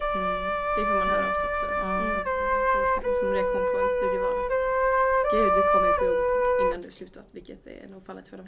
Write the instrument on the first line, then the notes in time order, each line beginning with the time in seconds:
flute
0.00 D5
2.24 C5
3.02 B4
4.49 C5
5.23 D5
5.98 B4